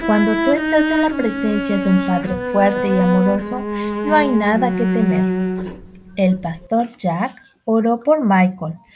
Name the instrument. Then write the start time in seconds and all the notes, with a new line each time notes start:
cello
0.00 E4
0.56 D#4
1.10 C#4
2.25 B3
3.39 G#3
4.52 F#3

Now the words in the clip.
Cuando tú estás en la presencia de un Padre fuerte y amoroso, no hay nada que temer. El pastor Jack oró por Michael